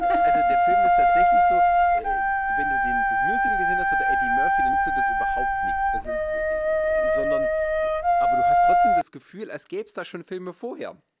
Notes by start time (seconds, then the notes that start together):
0.00 F5
2.02 G5
6.04 D#5
8.02 F5